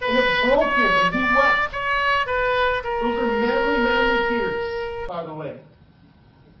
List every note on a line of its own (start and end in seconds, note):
0.00 0.57 B4
0.60 1.11 C#5
1.11 1.68 D5
1.72 2.26 C#5
2.26 2.83 B4
2.83 5.09 A#4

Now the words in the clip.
And it broke him, and he wept. Those are manly, manly tears, by the way.